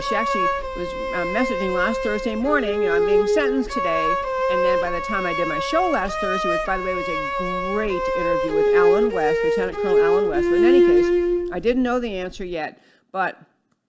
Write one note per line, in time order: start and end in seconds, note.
0.00 0.61 C#5
0.61 2.43 C5
2.44 3.65 G#4
3.69 4.23 C#5
4.23 4.84 C5
4.85 6.06 C#5
6.08 6.66 D#5
6.66 7.87 C#5
7.89 8.48 C5
8.48 9.09 G#4
9.10 9.70 A#4
9.72 10.33 G#4
10.33 11.54 F4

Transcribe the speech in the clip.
She actually was uh, messaging last Thursday morning, you know, I'm being sentenced today. And then by the time I did my show last Thursday, which by the way was a great interview with Allen West, Lieutenant Colonel Allen West, but in any case, I didn't know the answer yet, but